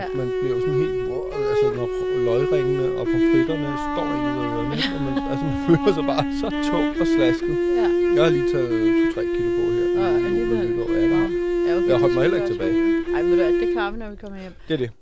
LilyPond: \new Staff \with { instrumentName = "viola" } { \time 4/4 \tempo 4 = 138 fis'2. gis'4 | fis'2. e'4 | d'2. cis'4~ | cis'2. d'4 |
e'4 f'2. | e'4 f'2.~ | f'4 e'4 f'2~ | f'4 e'4 f'2 | }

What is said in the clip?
ja. man bliver jo sådan helt, wow, altså når løgringene og pomfritterne står ind ud af ørerne, ikke? og man, altså man føler sig bare så tung og slasket. Ja, Jeg har lige taget 2-3 kilo på her og i jul og nytår. Ja, det wow. har. Ja, okay, Jeg holdt mig heller er ikke tilbage. også julen. Ej, men det klarer vi, når vi kommer hjem. Det er det.